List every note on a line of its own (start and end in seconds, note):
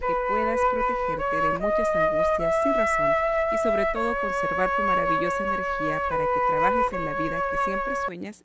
0.01 1.18 B4
1.18 1.58 C#5
1.59 2.38 D#5
2.39 3.94 E5
3.94 6.10 C#5
6.10 6.89 B4
6.92 8.08 C#5